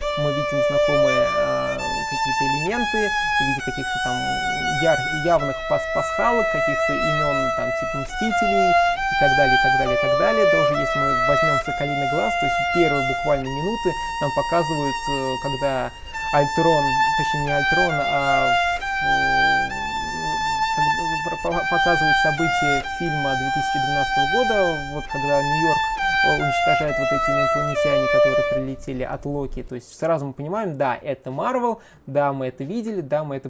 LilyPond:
\new Staff \with { instrumentName = "violin" } { \time 4/4 \tempo 4 = 67 d''2 a''4 gis''4 | fis''2 e''2~ | e''4 fis''16 f''8. g''4 d''4 | e''4 f''2 ais''4~ |
ais''2 a''4. g''8 | f''4 g''4 a''2 | g''4 f''8 g''2~ g''8 | a''4 g''8 f''8 e''4 d''4 | }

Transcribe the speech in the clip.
мы видим знакомые э, какие-то элементы, и видим каких-то там яр, явных пас пасхалок, каких-то имен там типа Мстителей и так далее, и так далее, и так далее. Даже если мы возьмем Соколиный глаз, то есть первые буквально минуты нам показывают, э, когда Альтрон, точнее не Альтрон, а как, показывают события фильма 2012 года, вот когда Нью-Йорк э, уничтожает вот эти инопланетяне, которые прилетели от Локи. То есть сразу мы понимаем, да, это Марвел, да, мы это видели, да, мы это